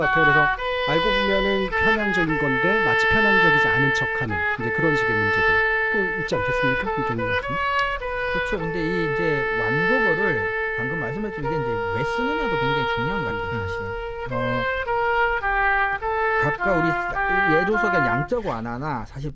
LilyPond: \new Staff \with { instrumentName = "oboe" } { \time 4/4 \tempo 4 = 105 fis'4 b'2 a'8 gis'8 | a'2.~ a'8 gis'8 | a'2. b'4 | a'8 b'8 cis''4 b'4 a'4~ |
a'1 | ais'1~ | ais'4 c''4 ais'4 g'4 | a'4 f'4 g'4 f'4 | }